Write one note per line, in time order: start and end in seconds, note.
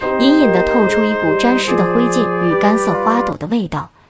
0.00 0.41 C4
0.00 1.66 D#4
0.00 0.84 G4
0.00 1.67 C5
0.41 0.83 A#3
0.84 1.25 G#3
0.84 2.49 C5
1.25 1.67 G3
1.66 2.50 F3
1.66 2.50 G#4
1.66 3.33 D5
2.49 3.33 G3
2.49 2.91 G4
2.49 3.33 B4
2.91 3.33 F4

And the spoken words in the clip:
隐隐地透出一股沾湿的灰烬与干涩花朵的味道。